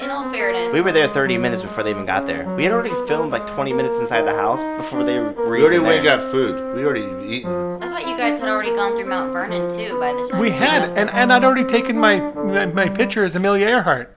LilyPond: \new Staff \with { instrumentName = "bassoon" } { \time 4/4 \tempo 4 = 146 cis'8 c'8 ais4 gis4 fis4 | gis4 cis4 fis4 b8 ais8 | gis4 ais4 dis4 dis'4 | d'4 ais4 c'2~ |
c'2 f4 f'8 e'8 | d'8 c'8 ais4 c'4 f4 | b4 c'4 f4 g4 | c'4 d'4 d4 g4 | }